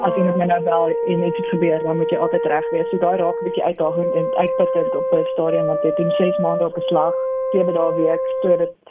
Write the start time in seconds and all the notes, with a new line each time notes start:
0.00 C5
0.44 A#4
3.77 C5
5.44 D5
6.70 C5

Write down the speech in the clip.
As iemand my nou bel en iets gebeur, dan moet jy altyd reg wees. So daai raak 'n bietjie uitdagend en uitputtend op 'n stadium want jy doen 6 maande op 'n slag, 7 dae week, so dit